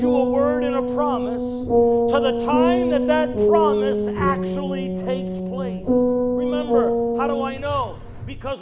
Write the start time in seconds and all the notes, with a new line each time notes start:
0.00 B3
1.69 A#3
2.51 B3
3.34 G#3
4.18 F#3
5.87 B3
6.68 A#3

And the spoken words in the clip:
you a word and a promise to the time that that promise actually takes place. Remember, how do I know? Because